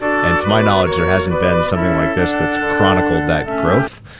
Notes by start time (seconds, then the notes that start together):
0.00 D4 F#4 A4 D5
0.43 B3 B4
0.85 A#3 C#5
1.29 B3 B4 D5
1.72 C#4 E4 A4 E5
2.15 D4 F#5
2.60 D3
3.45 A3 C#4 E5
3.68 G4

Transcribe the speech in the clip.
And to my knowledge, there hasn't been something like this that's chronicled that growth.